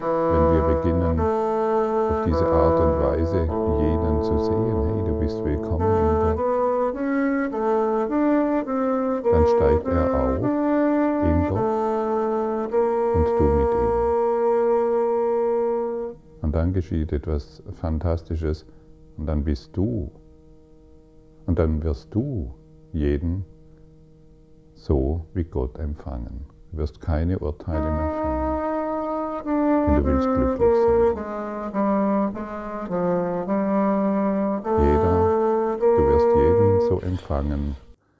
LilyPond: \new Staff \with { instrumentName = "bassoon" } { \time 4/4 \tempo 4 = 52 e4 a4 e4 a,4~ | a,4 a8 b8 cis'8 a8 d'8 c'8 | ais8 c'8 d'4 a4 ais4~ | ais2 dis2~ |
dis1~ | dis1 | dis'4. d'8 c'8 ais8 gis8 g8 | gis8 f8 g4 a4 ais4 | }